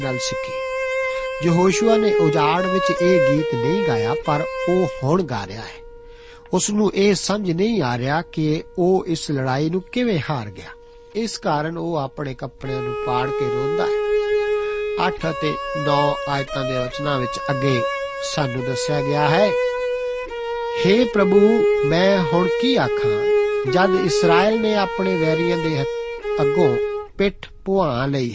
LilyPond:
\new Staff \with { instrumentName = "violin" } { \time 4/4 \tempo 4 = 71 c''2 gis'4 cis''8 c''8 | ais'4 c''4 ais'2~ | ais'1~ | ais'2. gis'4~ |
gis'2 cis''4. dis''8 | cis''2 b'2 | ais'4 gis'4 ais'4 gis'4 | fis'8 gis'8 ais'2 gis'4 | }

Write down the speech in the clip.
ਨਾਲ ਸਿੱਖੀ। ਯਹੋਸ਼ੂਆ ਨੇ ਉਜਾੜ ਵਿੱਚ ਇਹ ਗੀਤ ਨਹੀਂ ਗਾਇਆ, ਪਰ ਉਹ ਹੁਣ ਗਾ ਰਿਹਾ ਹੈ। ਉਸ ਨੂੰ ਇਹ ਸਮਝ ਨਹੀਂ ਆ ਰਿਹਾ ਕਿ ਉਹ ਇਸ ਲੜਾਈ ਨੂੰ ਕਿਵੇਂ ਹਾਰ ਗਿਆ। ਇਸ ਕਾਰਨ ਉਹ ਆਪਣੇ ਕੱਪੜਿਆਂ ਨੂੰ ਪਾੜ ਕੇ ਰੋਂਦਾ ਹੈ। 8 ਅਤੇ 9 ਆਇਤਾਂ ਦੇ ਵਚਨਾਂ ਵਿੱਚ ਅੱਗੇ ਸਾਨੂੰ ਦੱਸਿਆ ਗਿਆ ਹੈ। हे ਪ੍ਰਭੂ, ਮੈਂ ਹੁਣ ਕੀ ਆਖਾਂ? ਜਦ ਇਸਰਾਇਲ ਨੇ ਆਪਣੇ ਵੈਰੀਆਂ ਦੇ ਅੱਗੋਂ ਪਿੱਠ ਪੁਆ ਲਈ